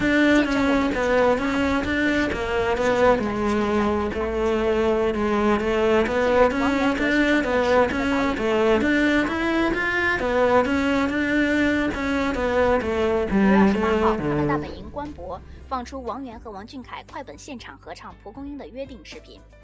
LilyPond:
\new Staff \with { instrumentName = "cello" } { \time 4/4 \tempo 4 = 131 d'4 cis'4 b4 cis'4 | d'4 ais4 b4 gis4~ | gis4 a2~ a16 gis8.~ | gis16 a4 b4 cis'4 d'8.~ |
d'16 b4 cis'4 a4 d'8.~ | d'16 e'4 f'4 b4 cis'8.~ | cis'16 d'4.~ d'16 cis'4 b4 | a4 g4 a4 d4 | }